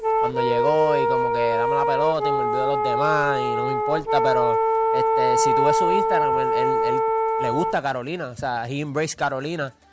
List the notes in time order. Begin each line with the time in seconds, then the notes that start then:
0.00 A4
0.33 A#4
2.16 G#4
4.05 A4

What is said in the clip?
Cuando llegó y como que dame la pelota y me olvido de los demás y no me importa, pero este si tú ves su Instagram, él, él- él le gusta Carolina, o sea, he embrace Carolina.